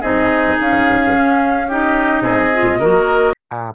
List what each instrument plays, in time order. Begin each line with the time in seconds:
0.00 bassoon C4, clarinet D#4, oboe G#4, flute D#5
0.60 bassoon C#4, flute F5
1.11 clarinet C#4
1.68 clarinet D#4, oboe G4, flute D#5
2.22 bassoon C4, oboe G#4
2.53 clarinet F4
2.79 bassoon A#3, clarinet F#4, oboe A#4